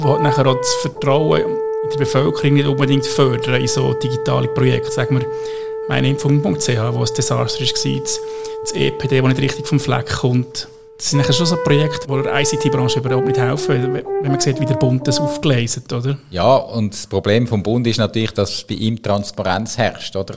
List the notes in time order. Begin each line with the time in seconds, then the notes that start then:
0.01 A4
0.45 B4
0.95 A4
11.11 B4
12.09 A4
13.05 G4
13.55 F#4
14.05 G4
14.26 F4
14.51 D#4
15.00 D4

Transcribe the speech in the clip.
wo halt nachher auch das Vertrauen in der Bevölkerung nicht unbedingt fördern in so digitale Projekte. Sagen wir, meineimpfung.ch, wo es Desaster war, das EPD, das nicht richtig vom Fleck kommt. Das sind schon so Projekte, die der ICT-Branche überhaupt nicht helfen, wenn man sieht, wie der Bund das aufgeleistet, oder? Ja, und das Problem vom Bund ist natürlich, dass bei ihm Transparenz herrscht, oder?